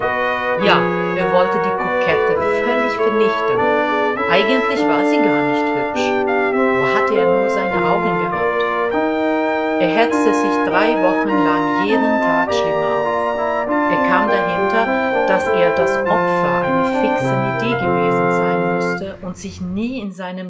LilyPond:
<<
  \new Staff \with { instrumentName = "trumpet" } { \time 4/4 \tempo 4 = 101 dis''4 cis''2 d''4 | e''4 cis''4 d''4 e''4 | f''2 g''8 f''8 e''4 | f''2 d''4 g''4~ |
g''4 gis''4 g''8 gis''8 ais''4 | a''4 ais''2 a''4 | g''2. a''4 | g''4.~ g''16 f''2~ f''16 | }
  \new Staff \with { instrumentName = "horn" } { \time 4/4 b'2 ais'4 b'4~ | b'4 a'4. gis'8 a'4~ | a'2 g'2 | c''4 ais'8 a'8 ais'2~ |
ais'1 | dis''4 d''2.~ | d''4 c''2.~ | c''4. ais'8 a'2 | }
  \new Staff \with { instrumentName = "trombone" } { \time 4/4 fis'4 gis'4 fis'2 | e'2 d'4 e'4 | d'2. c'4~ | c'4 f'2 dis'4~ |
dis'4 f'4 dis'4 f'4 | dis'8 f'8 g'4 f'8 e'8 f'4~ | f'4 e'8 d'8 e'4 f'4~ | f'8 d'8 e'4 c'2 | }
  \new Staff \with { instrumentName = "tuba" } { \time 4/4 b4 f4 fis4 b8 a8 | gis4 a4 b4 cis'4 | d'2 b4 c'4 | a4 f4 ais4 dis'4~ |
dis'4 d'4 dis'4 d'4 | c'4 ais2 d'8 c'8 | ais8 g8 c'8 ais8 a8 g8 f4 | c'4 c4 f2 | }
>>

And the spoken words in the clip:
Ja, er wollte die Kokette völlig vernichten, eigentlich war sie gar nicht hübsch. Wo hatte er nur seine Augen gehabt? Er hetzte sich drei Wochen lang jeden Tag schlimmer auf. Er kam dahinter, dass er das Opfer einer fixen Idee gewesen sein müsste und sich nie in seinem